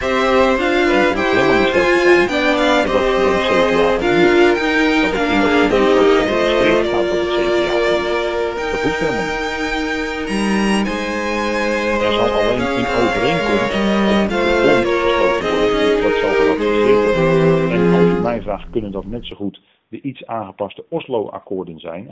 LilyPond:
<<
  \new Staff \with { instrumentName = "violin" } { \time 4/4 \tempo 4 = 105 e''4 f''4 g''4 gis''4 | g''8 f''8 dis''2 f''4 | g''4 f''4 dis''2 | d''2. g''4~ |
g''2 ais''4 gis''4~ | gis''4 dis''4 f''2 | dis''4 f''4 cis''4 dis''4 | ais'4 c''2 gis'4 | }
  \new Staff \with { instrumentName = "violin" } { \time 4/4 c''4. b'8 c''2 | d''4 c''2 ais'4~ | ais'4. gis'8 g'4 c''4 | ais'1~ |
ais'2. c''4~ | c''2 cis''2~ | cis''4 c''4 ais'4 gis'4~ | gis'8 g'8 gis'4 g'4 f'4 | }
  \new Staff \with { instrumentName = "viola" } { \time 4/4 g'4 f'4 g'4 f'4 | d'4 g'4 gis'4 f'4 | dis'4 d'4 dis'4 f'4~ | f'2. dis'4~ |
dis'1~ | dis'4 gis'2 ais'4~ | ais'4 f'2 dis'4~ | dis'2 c'2 | }
  \new Staff \with { instrumentName = "cello" } { \time 4/4 c'4 d'4 e'4 f'4 | b4 c'2 d'4 | dis'4 ais4 c'8 ais8 a4 | ais2. dis'4~ |
dis'2 g4 gis4~ | gis2 cis'8 c'8 ais8 gis8 | g4 a4 ais4 c'8 cis'8 | dis'4 gis4 e4 f4 | }
>>